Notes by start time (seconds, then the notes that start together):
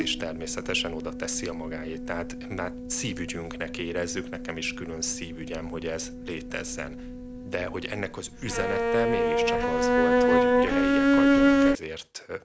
0.00 B3
8.54 A#3
9.61 B3
10.69 C#4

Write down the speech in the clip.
is természetesen oda teszi a magáét. Tehát már szívügyünknek érezzük, nekem is külön szívügyem, hogy ez létezzen de hogy ennek az üzenete mégiscsak az volt, hogy, hogy a helyiek adjanak ezért